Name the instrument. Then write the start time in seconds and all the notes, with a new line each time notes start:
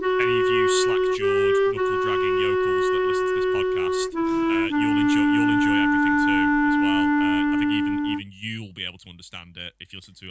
clarinet
0.00 F#4
1.19 G4
1.74 F#4
4.12 E4
4.68 D4